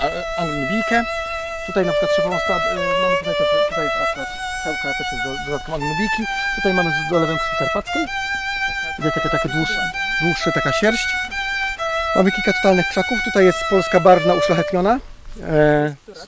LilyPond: \new Staff \with { instrumentName = "violin" } { \time 4/4 \tempo 4 = 130 e''1 | d''4 e''4 cis''4 d''4 | e''4 fis''2.~ | fis''8 a''4 g''2 e''8~ |
e''4 f''8 g''2 e''8~ | e''8 fis''4 g''4 e''4 fis''8~ | fis''8 g''4 e''4 fis''4 g''8 | fis''4 e''4. d''4. | }